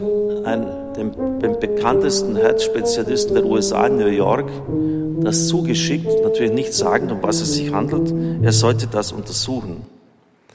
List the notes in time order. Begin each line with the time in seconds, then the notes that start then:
0.00 G#3
0.46 C#4
1.18 C4
1.43 A#3
1.63 G#3
1.90 G3
2.34 A3
2.80 A#3
3.04 G#3
3.28 G3
3.74 G#3
4.20 C#3
4.68 D#3
5.14 E3
6.04 A3
6.77 G#3
7.00 F#3
7.23 E3
7.44 D3
7.91 E3
8.38 A2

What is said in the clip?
einen, den, den bekanntesten Herzspezialisten der USA in New York das zugeschickt, natürlich nicht sagend, um was es sich handelt. Er sollte das untersuchen.